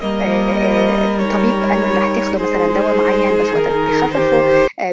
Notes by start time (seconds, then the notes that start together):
0.00 G3 A#3 A#4 D#5
1.18 D#4 C#5
2.33 G#3 G#4 C5
3.54 D#3 A#4
4.11 G4 C5